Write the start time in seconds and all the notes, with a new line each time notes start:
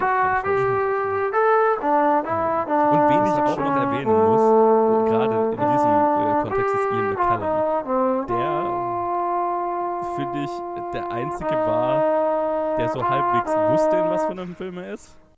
0.00 F#4
0.44 G4
1.32 A4
1.81 D4
2.24 E4
2.67 D4
3.58 C#4
4.03 A3
5.57 D4
6.50 G4
7.16 F4
7.40 D#4
7.85 C4
8.27 F4
11.40 D#4
13.01 F4
13.45 D#4